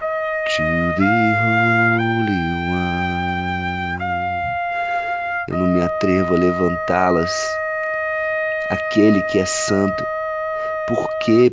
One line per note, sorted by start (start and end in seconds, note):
0.00 1.00 D#5
1.00 1.98 F5
1.98 3.98 G5
3.99 5.49 F5
5.50 11.49 D#5